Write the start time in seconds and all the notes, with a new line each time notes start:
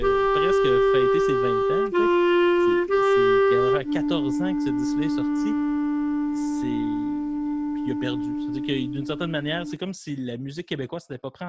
0.01 G4
1.91 F4
2.87 G4
3.80 D4